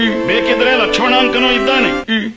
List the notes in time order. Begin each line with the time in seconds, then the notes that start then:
0.00 A3 E4 A4 C5
0.67 B3 D4 D5
1.03 G4
1.36 C4 E5
1.68 D4 F5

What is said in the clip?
ಬೇಕಿದ್ರೆ ಬೇಕಿದ್ರೆ ಲಕ್ಷ್ಮಣಾಂಕನೂ ಇದ್ದಾನೆ.